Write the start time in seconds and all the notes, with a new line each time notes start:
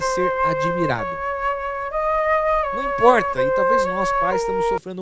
0.00 C5
0.96 C#5
1.91 D#5
2.63 C#5
3.36 C5
3.84 C#5
4.31 A#4